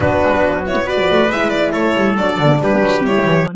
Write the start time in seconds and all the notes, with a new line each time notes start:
0.00 B3 D4 F#4 B4
0.66 E4 C#5
0.85 F#4 B4 D5
1.10 A3
1.30 G#3 E4 E5
1.49 D5
1.72 A3 A4 C#5
1.95 G3
2.17 F#3 D4 D5
2.37 D3
2.61 G3 G4 B4
2.80 F#3
3.02 G3 E4 C#5
3.24 E3